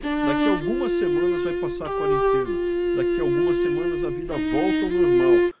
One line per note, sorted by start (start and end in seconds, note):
0.03 0.60 D4
0.60 1.83 F4
1.85 2.45 G4
2.45 4.29 F4
4.31 4.90 D#4
4.90 5.51 F4